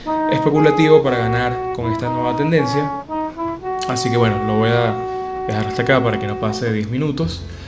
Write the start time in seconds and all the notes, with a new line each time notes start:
0.04 D#4
0.52 G#4
1.01 F#4
1.78 E4
2.01 D#4
2.53 C#4
3.06 D#4
3.33 E4
3.58 F#4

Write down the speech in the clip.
especulativo para ganar con esta nueva tendencia. Así que bueno, lo voy a dejar hasta acá para que no pase de 10 minutos.